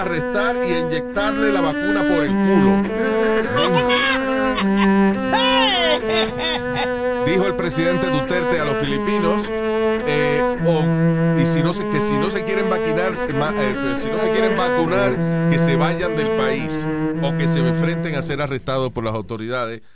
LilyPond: \new Staff \with { instrumentName = "cello" } { \time 4/4 \tempo 4 = 105 b2 cis'4 d'4 | g4 a4 b4 c'4 | g4 c'4 b8 a8 b4~ | b4. c'4 b8 a8 gis8~ |
gis8 a4 b4 e4.~ | e8 gis4 a4. b16 a16 gis8 | cis'8 a4 b8 b,8 e4. | a4 dis4 e2 | }